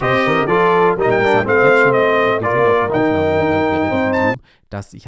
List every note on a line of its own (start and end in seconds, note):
0.00 0.47 C4
0.00 0.47 G4
0.00 0.25 C5
0.00 0.46 D#5
0.25 0.48 A#4
0.46 0.95 F3
0.46 0.97 F4
0.46 0.96 A4
0.46 0.95 D5
0.96 1.45 G3
0.96 1.23 D#4
0.96 1.44 A#4
0.96 1.10 D#5
1.10 1.46 G5
1.24 1.44 D4
1.44 2.42 A3
1.44 2.41 C4
1.44 2.43 C5
1.44 1.92 F5
1.92 2.40 D#5
2.41 2.91 A#3
2.41 2.89 F4
2.41 3.88 A#4
2.41 2.90 D5
2.89 3.39 D#3
2.89 4.34 D#4
2.89 4.12 G5
3.39 3.87 D#4
3.88 4.34 C4
3.88 4.34 C5
4.12 4.34 A5